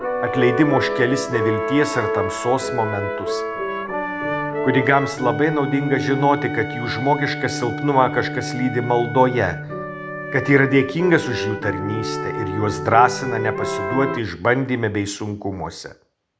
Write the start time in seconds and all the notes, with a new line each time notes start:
0.00 B3 F#4 B4 D5
0.34 A3
0.64 G#3 E4
1.29 A3 A4 C#5
2.57 G#3 B4
3.22 A3 A4 C#5
3.57 G3
3.87 F#3 D4 D5
4.22 D3
4.51 A3 E5
4.87 C#4
5.16 D3 D4 F#5
9.68 F#3 D5
10.98 G3 G4 B4
11.57 D3 F#4 A4
12.90 G3 G4 B4
13.54 F#3 E4 C5
13.88 E3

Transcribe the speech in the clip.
atleidimo už kelis nevilties ar tamsos momentus. Kunigams labai naudinga žinoti, kad jų žmogišką silpnumą kažkas lydi maldoje, kad yra dėkingas už jų tarnystę ir juos drąsina nepasiduoti išbandyme bei sunkumuose.